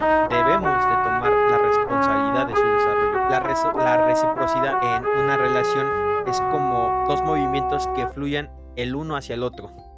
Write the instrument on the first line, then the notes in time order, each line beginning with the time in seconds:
trombone
0.00 D#4
0.31 E4
0.64 F#4
1.23 G#4
1.88 C#4
2.53 G#4
3.13 F#4
3.44 E4
3.76 D#4
4.36 E4
4.71 F#4
5.03 G#4
6.25 F#4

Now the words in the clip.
debemos de tomar la responsabilidad de su desarrollo. La, la, reciprocidad en una relación es como dos movimientos que fluyan el uno hacia el otro.